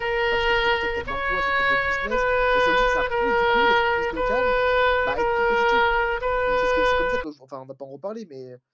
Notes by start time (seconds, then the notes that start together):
0.00 A#4
1.06 C#5
2.10 B4
3.09 A#4
4.15 B4
5.17 A#4
6.21 B4